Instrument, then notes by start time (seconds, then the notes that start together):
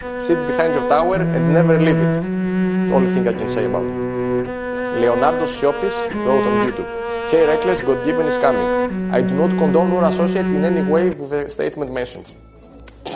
cello
0.01 B3
1.14 E3
2.22 F#3
3.35 B2
4.45 B3
5.54 A#3
6.12 G#3
6.68 A#3
7.81 B3
8.89 F#3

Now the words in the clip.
Sit behind your tower and never leave it. Only thing I can say about you. Leonardo Siopis wrote on YouTube, Hey Reckless, God given is coming. I do not condone or associate in any way with the statement mentioned.